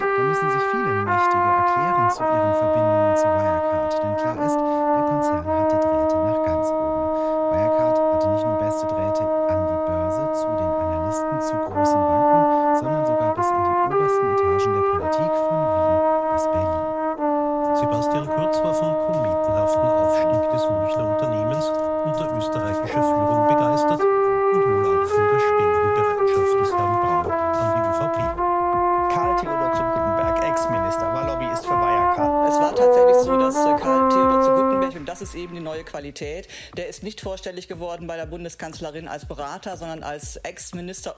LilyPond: \new Staff \with { instrumentName = "trombone" } { \time 4/4 \tempo 4 = 55 g'4 f'4 dis'2 | d'4 dis'2.~ | dis'2~ dis'8. d'4 dis'16~ | dis'16 f'8 g'4 dis'2 d'16~ |
d'8. dis'2.~ dis'16~ | dis'4 d'4 g'4 gis'4 | g'8 f'8 e'4 f'4 e'4~ | e'4 f'8 d'8 b8 c'16 d'16 c'4 | }